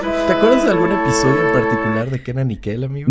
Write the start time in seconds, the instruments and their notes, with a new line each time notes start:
0.00 bassoon G#3, clarinet E4, oboe B4, flute E5
0.69 bassoon A3, oboe A4, flute C#5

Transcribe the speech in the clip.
¿Te acuerdas de algún episodio en particular de Kenan y Kel, amigo?